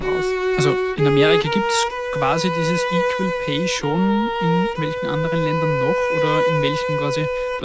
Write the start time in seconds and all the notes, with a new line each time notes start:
0.01 F#4
0.97 G#4
1.44 A#4
1.90 B4
3.81 A#4
4.75 B4